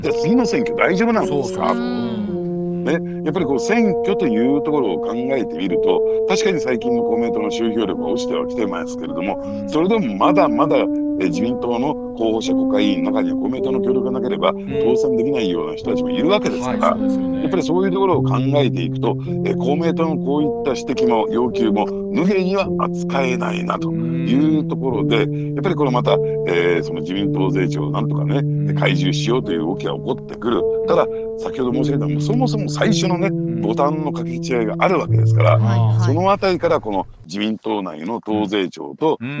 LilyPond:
\new Staff \with { instrumentName = "tuba" } { \time 4/4 \tempo 4 = 53 ais4 fis4 f4 ais4~ | ais4 a4 ais4 b4 | cis'4 d'4 b4 c'4 | g4 a4 b4 c'4 |
c4 f4 ais8 a8 g4 | f4 e4 d4 a4 | d2 gis4 a4 | d4 e2 a,4 | }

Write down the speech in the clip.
じゃあ次の選挙大丈夫なんですか？そうそう。うんね、やっぱりこう選挙というところを考えてみると確かに最近の公明党の集票力が落ちてはきてますけれども、うん。それでもまだまだ、えー自民党の候補者国会議員の中には公明党の協力がなければうん。当選できないような人たちもいるわけですから、やっぱりそういうところを考えていくと、えー公明党のこういった指摘も要求も無限には扱えないなとうん。いうところで、やっぱりこれまた、えーその自民党税調をなんとかね、うん。開示しようという動きが起こってくる。ただ、先ほど申し上げたもうそもそも最初のね、うん。ボタンの掛け違いがあるわけですから、そのあたりからこの自民党内の党税調と、うん。